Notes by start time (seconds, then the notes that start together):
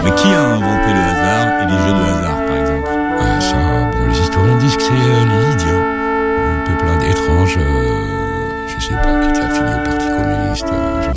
0.00 B3 D4 F#4 D5
0.58 C#4 E4 A4 G5
1.13 D4 F#5
1.68 G3 B4 E5
2.24 A3 C#4 A4
2.80 D3 D4 F#5
3.06 E3
3.36 F#3
3.66 D3
3.90 A3 C#4 E5
8.89 D4 F#5
9.46 D3
10.02 D4
10.58 C#4 E4 E5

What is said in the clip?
Mais qui a inventé le hasard et les jeux de hasard, par exemple? Ah, ça, bon, les historiens disent que c'est euh, les Lydiens. Une peuplade étrange, euh, je sais pas, qui était affiliée au Parti communiste, euh, j'en